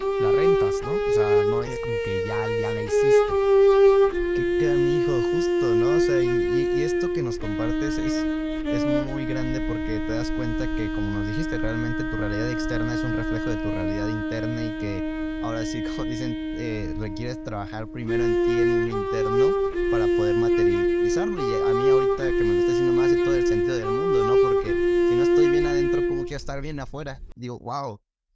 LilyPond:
\new Staff \with { instrumentName = "viola" } { \time 4/4 \tempo 4 = 73 g'4 gis'4 ais'4. gis'8 | g'4 f'2.~ | f'4 dis'4. d'8 dis'4~ | dis'1~ |
dis'1~ | dis'2 f'4 g'4 | f'2 g'4 f'4~ | f'4 g'4 f'2 | }